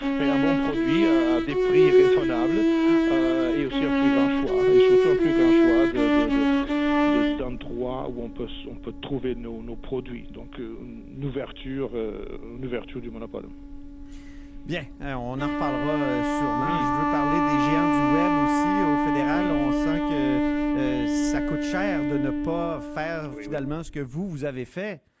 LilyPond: \new Staff \with { instrumentName = "viola" } { \time 4/4 \tempo 4 = 81 cis'4 e'4 fis'4 e'4~ | e'4 cis'4 fis'4 e'4 | d'8 cis'8 d'4 cis'2~ | cis'1~ |
cis'1~ | cis'8. d'2.~ d'16~ | d'1~ | d'1 | }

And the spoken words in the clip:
mais un bon produit à, des prix raisonnables euh, et aussi un plus grand choix, et surtout un plus grand choix de, de, de d'endroits où on peut trouver nos, nos produits. Donc une ouverture une ouverture du monopole. Bien, on en reparlera sûrement. Je veux parler des géants du web aussi. Au fédéral, on sent que ça coûte cher de ne pas faire finalement ce que vous, vous avez fait.